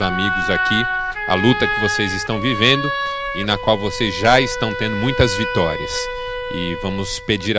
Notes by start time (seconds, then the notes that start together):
0.00 F#4
1.14 G#4
2.31 C#5
3.48 B4